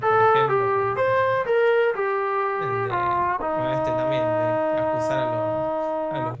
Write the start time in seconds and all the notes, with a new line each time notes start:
0.02 A4
0.48 G4
0.96 C5
1.45 A#4
1.94 G4
2.90 F4
3.41 D#4